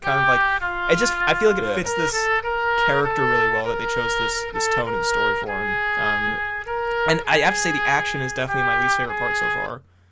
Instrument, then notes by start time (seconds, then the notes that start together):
oboe
0.02 G4
0.60 F4
1.84 A#4
2.12 A4
2.43 A#4
3.03 A4
3.64 A#4
4.53 A4
4.85 A#4
5.46 G#4
6.66 A#4
7.24 G#4
8.47 G4
9.07 G#4